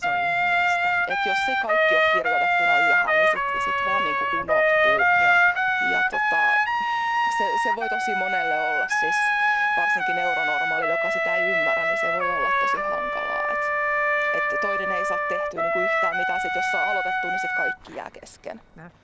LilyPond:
\new Staff \with { instrumentName = "trumpet" } { \time 4/4 \tempo 4 = 108 f''2 g''4 dis''4 | f''4. dis''8 cis''2 | dis''4 f''4 fis''4 gis''4 | ais''2 fis''2 |
gis''2 fis''4. e''8~ | e''2 cis''4 d''4~ | d''1 | e''4 fis''2. | }